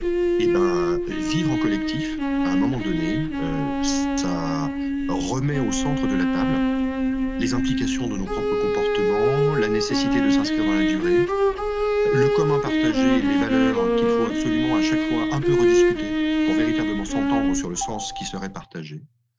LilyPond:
\new Staff \with { instrumentName = "viola" } { \time 4/4 \tempo 4 = 109 f'2 dis'2 | cis'4 dis'4 cis'2~ | cis'2 c'2~ | c'2. gis'4~ |
gis'2 cis'4 dis'4 | f'8 g'8 gis'2 dis'8 c'8 | cis'8 c'8 ais4 dis'2 | f'4 dis'2 cis'4 | }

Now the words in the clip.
Et eh ben, vivre en collectif, à un moment donné, euh, ça remet au centre de la table les implications de nos propres comportements, la nécessité de s'inscrire dans la durée, le commun partagé et les valeurs qu'il faut absolument à chaque fois un peu rediscuter pour véritablement s'entendre sur le sens qui serait partagé.